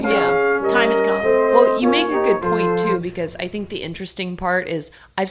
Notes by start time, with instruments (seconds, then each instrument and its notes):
0.00 tuba C#4, trombone C#4, horn G#4, trumpet F5
0.60 tuba G3, horn A#4, trumpet D#5
1.21 tuba A3, trombone C4, horn C5
1.81 tuba A#3, trombone C#4, horn F4, trumpet C#5
2.10 trombone D#4, horn G4
2.41 tuba F3, trombone F4, horn A4, trumpet C5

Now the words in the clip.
So Yeah. Time has come. Well, you make a good point too, because I think the interesting part is I've